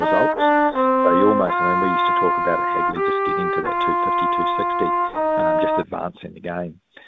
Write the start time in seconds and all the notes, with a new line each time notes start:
0.00 D#4
0.37 D4
0.73 C4
1.48 F4
2.95 G4
3.65 F4
5.15 D#4